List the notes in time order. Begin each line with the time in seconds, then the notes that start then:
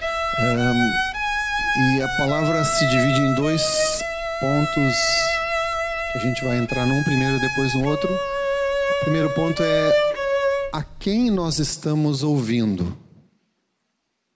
0.00 E5
0.57 F#5
1.14 G#5
1.99 F#5
2.28 E5
3.42 D#5
3.98 E5
6.68 G#5
7.85 C#5
9.56 D5
10.15 C#5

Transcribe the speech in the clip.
Um, e a palavra se divide em dois pontos que a gente vai entrar num primeiro e depois no outro. O primeiro ponto é a quem nós estamos ouvindo.